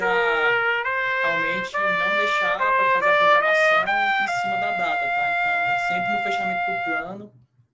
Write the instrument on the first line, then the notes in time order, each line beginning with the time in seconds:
trumpet
0.00 A#4
0.84 C5
1.73 D5
2.59 C5
3.01 D5
3.41 D#5
3.86 G5
4.27 F5